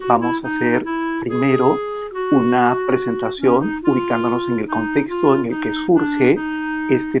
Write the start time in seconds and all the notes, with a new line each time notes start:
0.00 F#4
0.19 E4
0.41 D#4
0.82 E4
1.27 G#4
2.11 F#4
3.37 C#4
3.59 D#4
3.82 F4
4.65 D#4
5.07 F4
5.47 D#4
5.92 D4
6.33 D#4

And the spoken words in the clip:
vamos a hacer primero una presentación ubicándonos en el contexto en el que surge este